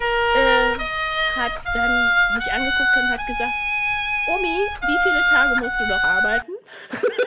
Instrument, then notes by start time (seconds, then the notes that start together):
oboe
0.00 A#4
0.78 D#5
1.65 F5
2.39 F#5
3.18 G#5
4.81 F5
5.62 F#5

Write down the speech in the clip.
äh, hat dann mich angeguckt und hat gesagt, Omi, wie viele Tage musst du noch arbeiten?